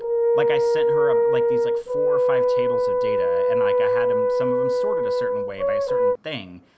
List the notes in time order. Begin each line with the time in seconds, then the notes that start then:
0.00 A#4
1.86 B4
5.57 C#5
5.87 B4